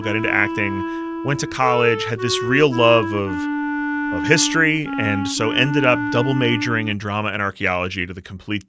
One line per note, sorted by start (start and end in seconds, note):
0.00 1.59 E4
1.59 2.13 A4
2.15 2.67 F#4
2.67 3.21 E4
3.22 4.81 D4
4.81 5.34 C#4
5.34 6.95 D4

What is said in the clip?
Got into acting. Went to college. Had this real love of of history, and so ended up double majoring in drama and archaeology to the complete